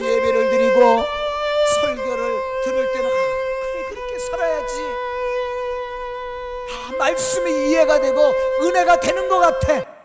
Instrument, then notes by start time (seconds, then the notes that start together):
violin
0.00 C5
0.97 D5
1.95 C5
3.95 B4
6.89 C5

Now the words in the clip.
예배를 드리고 설교를 들을 때는 아, 그래 그렇게 살아야지. 아, 말씀이 이해가 되고 은혜가 되는 것 같아.